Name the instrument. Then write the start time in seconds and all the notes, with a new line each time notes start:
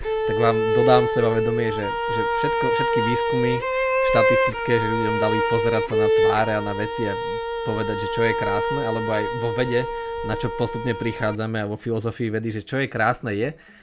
violin
0.02 A4
1.82 A#4
3.60 C5
4.52 A#4
5.90 A4
6.38 A#4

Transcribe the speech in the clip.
tak vám dodám seba vedomie, že, že všetko, všetky výskumy štatistické, že ľuďom dali pozerať sa na tváre a na veci a povedať, že čo je krásne, alebo aj vo vede, na čo postupne prichádzame a vo filozofii vedy, že čo je krásne je,